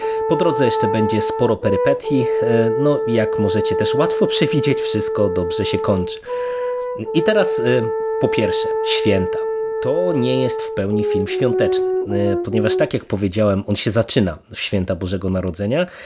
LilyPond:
\new Staff \with { instrumentName = "horn" } { \time 4/4 \tempo 4 = 149 a'1 | b'4 a'2.~ | a'1~ | a'2.~ a'8 b'8~ |
b'4. a'2~ a'8~ | a'1~ | a'2. gis'4 | fis'2 f'4 fis'4 | }